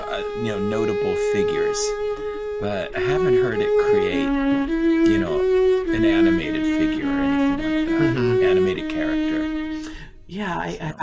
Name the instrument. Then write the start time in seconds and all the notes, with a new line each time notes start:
viola
0.00 G#4
2.93 F#4
3.52 G#4
4.10 C#4
4.67 E4
5.26 F#4
5.85 E4
6.42 D#4
7.01 C#4
7.58 D#4
7.86 E4
8.16 F#4
8.75 D#4